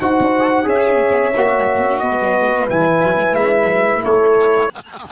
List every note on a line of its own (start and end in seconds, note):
0.00 0.65 D#4
0.00 0.63 F#4
0.00 0.66 C5
0.00 0.68 F#5
0.63 1.33 C#4
0.63 1.31 G#4
0.63 2.01 C#5
0.63 1.99 E5
1.36 2.01 A#3
1.36 2.68 F#4
1.99 2.68 B3
1.99 4.02 B4
1.99 2.66 D#5
2.68 3.03 E3
2.68 4.70 E4
2.68 3.35 G#5
3.03 3.33 F#3
3.33 4.01 G#3
3.33 4.02 E5
4.02 4.70 A3
4.02 4.70 A4
4.02 4.70 C#5